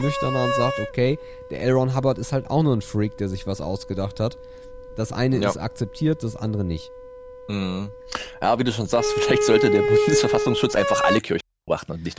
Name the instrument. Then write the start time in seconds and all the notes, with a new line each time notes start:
violin
0.00 C#5
0.90 B4
8.96 G#4
10.75 C#5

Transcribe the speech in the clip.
nüchterner und sagt, okay, der L. Ron Hubbard ist halt auch nur ein Freak, der sich was ausgedacht hat. Das eine Ja. ist akzeptiert, das andere nicht. Mhm. Ja, wie du schon sagst, vielleicht sollte der Bundesverfassungsschutz einfach alle Kirchen beobachten und nicht